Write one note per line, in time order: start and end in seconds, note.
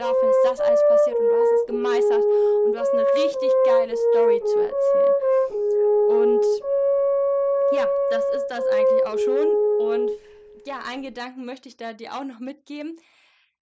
0.00 0.55 C5
0.57 1.11 D5
1.11 1.66 A#4
1.68 2.77 G#4
2.77 3.32 C#5
3.32 3.87 C5
3.89 4.41 A#4
4.41 4.68 G#4
4.69 5.21 C#5
5.21 5.48 C5
5.50 6.60 G#4
6.61 8.53 C#5
8.55 9.09 C5
9.09 10.19 G#4